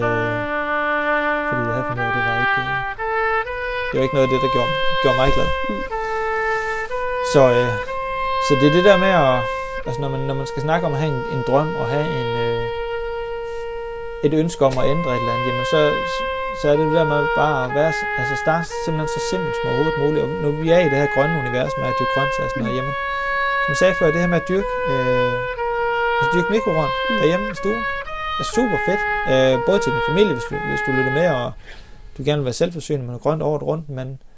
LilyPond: \new Staff \with { instrumentName = "oboe" } { \time 4/4 \tempo 4 = 61 d'2 g'4 a'8 b'8 | c''2 a'4 b'4 | c''2 ais'2~ | ais'2. c''4~ |
c''4 ais'4 gis'4 ais'4~ | ais'4 gis'4 c''4 cis''4~ | cis''4 b'4 ais'4 c''4 | cis''8 dis''8 gis'4 ais'4 gis'4 | }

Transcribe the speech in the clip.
Øh, fordi jeg havde fundet ud af, at det var ikke, øh, det var ikke noget af det, der gjorde, gjorde mig glad. Mm. Så, øh, så det er det der med at, altså når man, når man skal snakke om at have en, en drøm og have en, øh, et ønske om at ændre et eller andet, jamen så, så er det det der med bare at være, altså starte simpelthen så simpelt som overhovedet muligt. Og nu vi er i det her grønne univers med at dyrke grønt og sådan noget, mm. jamen, som jeg sagde før, det her med at dyrke, øh, altså dyrke mikrogrønt mm. derhjemme i stuen, er super fedt. Øh, både til din familie, hvis du, hvis du lytter med, og du gerne vil være selvforsynende med noget grønt året rundt, men